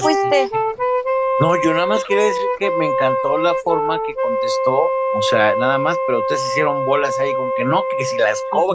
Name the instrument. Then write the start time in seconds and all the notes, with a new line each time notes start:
saxophone
0.00 G4
0.49 A4
0.77 B4
1.03 C5
2.07 B4
2.61 C5
3.63 A4
4.15 C5